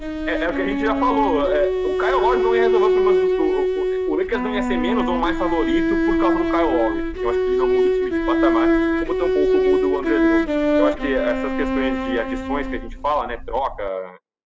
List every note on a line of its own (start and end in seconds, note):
0.00 0.48 D#4
0.50 1.44 C#4
1.44 4.29 F#4
4.31 5.24 B3
5.24 7.14 E4
7.15 8.10 F#4
8.10 9.06 E4
9.06 10.02 F#4
10.03 10.47 E4
10.47 10.94 D4
10.98 12.88 C4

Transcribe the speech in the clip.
é, é, o que a gente já falou. É, o Kyle Lowry não ia resolver os problemas do, do o, o, Lakers não ia ser menos ou mais favorito por causa do Kyle Lowry. Eu acho que ele não muda o time de patamar, como tampouco muda o André Drummond. Eu acho que essas questões de adições que a gente fala, né, troca,